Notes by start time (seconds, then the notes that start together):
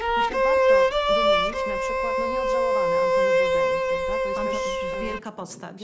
0.00 A#4
0.32 C5
0.91 D5
1.53 C5